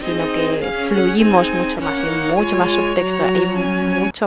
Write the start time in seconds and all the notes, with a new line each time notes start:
0.00 C4 D#4 G#4 D#5
0.61 C#4 F5
0.93 F#5
1.18 C4 D#4 G#5
1.76 A#3 C#4 C#5 F#5
2.06 D#4
2.36 G#3 F4 G#5
2.96 F#3 F#4 A#5
3.53 C#4 G#5